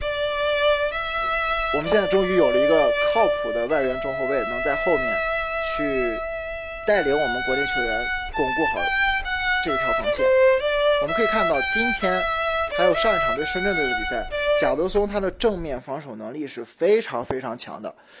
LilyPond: \new Staff \with { instrumentName = "violin" } { \time 4/4 \tempo 4 = 130 d''2 e''2 | d''1 | e''1~ | e''2. fis''4~ |
fis''2 a''4 g''4 | fis''4 e''8. d''16 c''4 d''4 | e''4 g''4 e''4. d''8 | e''4 fis''2 d''4 | }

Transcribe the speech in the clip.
我们现在终于有了一个靠谱的外援中后卫，能在后面去带领我们国内球员巩固好这条防线。我们可以看到，今天还有上一场对深圳队的比赛，贾德松他的正面防守能力是非常非常强的，